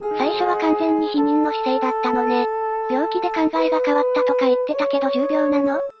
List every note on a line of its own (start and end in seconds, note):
0.00 1.17 G#4
1.17 3.52 A4
3.55 4.72 B4
4.72 5.89 C#5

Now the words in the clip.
最初は完全に否認の姿勢だったのね。病気で考えが変わったとか言ってたけど重病なの？